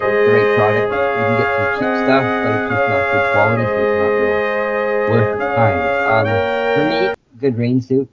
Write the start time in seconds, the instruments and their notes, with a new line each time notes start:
0.00 tuba G#3, trombone G#4, horn C5, trumpet D#5
0.88 tuba C#4, horn C#5, trumpet F5
1.77 tuba C4, horn D#5, trumpet F#5
2.68 tuba C#4, horn C#5, trumpet F5
3.56 tuba G#3, horn C5, trumpet D#5
5.37 tuba C#4, horn C#5, trumpet F5
6.24 tuba A#3, trombone A#4, trumpet G5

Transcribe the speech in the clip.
the right products. We can get some cheap stuff, but it's just not good quality, so it's not real worth Yeah. the time. Um, for me, good rain suit.